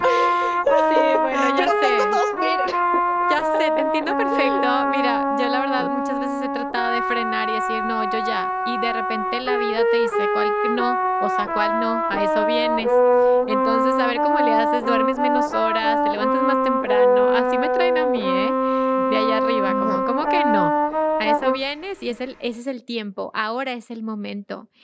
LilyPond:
\new Staff \with { instrumentName = "trombone" } { \time 4/4 \tempo 4 = 89 f'4 dis'4 cis'8 gis'4 fis'8 | f'4 dis'4 cis'2~ | cis'2 fis'2~ | fis'2 gis'8 ais'8 gis'4 |
fis'4 e'4 dis'4 b4 | c'4 d'4 c'8 d'8 e'8 d'8 | c'4 b2 c'4~ | c'2 d'4 dis'8 d'16 c'16 | }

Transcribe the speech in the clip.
sí, bueno, ya pero Tengo dos, miren. Ya sé, te entiendo perfecto. Mira, yo la verdad muchas veces he tratado de frenar y decir, no, yo ya. Y de repente la vida te dice, ¿cuál no? O sea, ¿cuál no? A eso vienes. Entonces, a ver cómo le haces, duermes menos horas, te levantas más temprano. Así me traen a mí, ¿eh? De allá arriba, como, ¿cómo que no? A eso vienes y es el, ese es el tiempo, ahora es el momento.